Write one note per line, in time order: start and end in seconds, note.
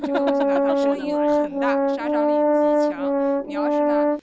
0.00 0.98 C#4
1.00 1.49 D4
1.49 1.98 C#4
1.98 2.95 D4
2.95 3.44 C#4
3.46 4.19 D4